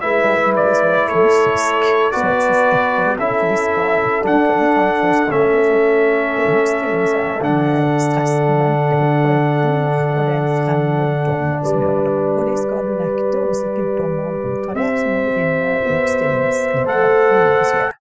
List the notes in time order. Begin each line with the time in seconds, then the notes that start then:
0.00 G#3 E4 B4 E5
0.56 D5
1.07 A3 A4 C#5
2.11 B3 F#4 B4 D5
3.18 C#4 E4 A4 E5
4.21 D4 F#5
5.29 A3 C#4 E5
7.40 D3 D4 F#5
11.62 G3 B4 D5
12.66 G4
14.73 C4 C5 E5
15.84 B3
16.85 A3 A4 F#5